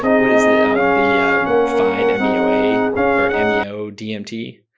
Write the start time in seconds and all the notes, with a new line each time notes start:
0.00 C4 D#4 G#4 D#5
0.72 C#4 F5
1.45 A#3 A#4 F#5
2.18 C4 D#4 G#4
2.95 C#4 F5
3.29 D#4 F#5